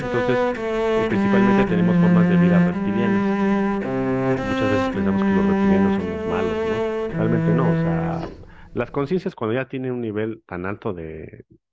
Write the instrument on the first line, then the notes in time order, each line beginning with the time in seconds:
cello
0.00 B3
0.56 A3
1.13 G3
1.68 F3
2.72 G3
3.84 C3
4.37 C4
4.93 G3
6.00 A3
7.12 E3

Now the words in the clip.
Entonces, eh, principalmente tenemos formas de vida reptilianas. Muchas veces pensamos que los reptilianos son los malos, ¿no? Realmente no, o sea, las conciencias cuando ya tienen un nivel tan alto de,